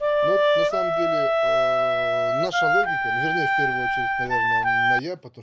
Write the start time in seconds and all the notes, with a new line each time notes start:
0.00 D5
0.69 E5
2.51 F5
2.84 G5
4.28 A5
4.64 G5